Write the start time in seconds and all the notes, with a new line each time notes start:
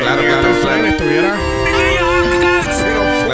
0.00 D4 F4 A#4 F5
0.66 D#4 G5
0.99 F4 G#5
1.29 E4 G4 C5 A#5
1.97 F4 A5
2.64 B3 D4 D5 G5